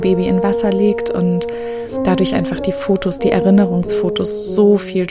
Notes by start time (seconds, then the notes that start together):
0.00 A#3
1.91 C4
2.57 C#4
3.19 A#3
3.84 G#3
4.46 F#3